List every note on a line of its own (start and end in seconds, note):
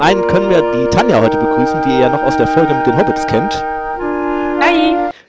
0.00 1.16 A#3
0.00 1.15 F4
0.00 5.09 A#4
0.00 1.16 D5
1.16 2.27 D#3
1.16 3.96 D#4
1.16 3.98 G5
2.27 3.97 D#4
3.96 5.11 D4
3.96 5.09 F4
3.96 4.54 G#5
4.56 5.11 F5